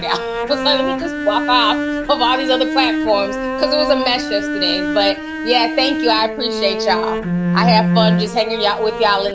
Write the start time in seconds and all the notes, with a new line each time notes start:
0.00 A#3
0.47 C4
1.02 D4
2.05 D#4
3.10 C4
4.14 D4
5.14 D#4
6.19 A3
7.23 F3
8.25 A#3